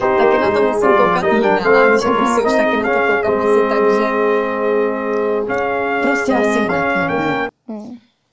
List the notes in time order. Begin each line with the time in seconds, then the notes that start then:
0.00 C4 D#4 G4 C5
0.19 A#3
0.38 G#3 G#4
0.81 G3 F4 D5
1.01 F3
1.21 G3 D#4 A#4 D#5
1.41 D4 G5
1.62 A3 C4 C5 F5
2.00 A#3 F4 A#4 C#5
2.43 C4 D#4 D#5
2.62 G#4
2.83 C#4 F5
3.23 G#3 C4 D#5
5.46 C#4 F5
6.26 G#3 C4 D#5
6.68 C#4 F5
7.08 A#3 A#4 G5